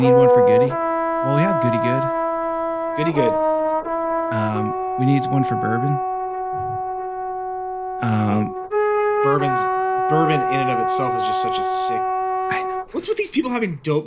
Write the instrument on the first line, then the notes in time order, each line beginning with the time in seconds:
trombone
0.00 B3
0.69 E4
3.15 D#4
3.84 E4
4.53 F#4
8.71 G#4
9.39 F#4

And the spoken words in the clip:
need one for goody well we have goody good Goody good. um we need one for Boerboon um Boerboon's bourbon in and of itself is just such a sick. i know What's with these people having dope